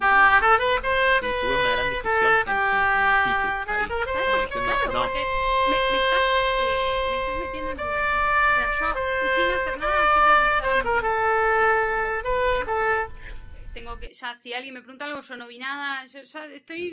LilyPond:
\new Staff \with { instrumentName = "oboe" } { \time 4/4 \tempo 4 = 147 g'4 a'8 b'8 c''4 b'4~ | b'4 a'4 g'2~ | g'4 gis'8 ais'8 c''4 cis''4 | c''1~ |
c''2. d''4~ | d''2 c''2 | d''2 c''8 ais'8 a'4~ | a'2 b'4 a'4 | }